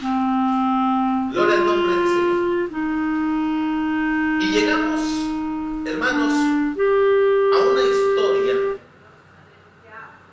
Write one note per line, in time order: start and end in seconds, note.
0.00 1.34 C4
1.34 2.68 F4
2.69 6.06 D#4
6.08 6.75 D4
6.75 8.77 G4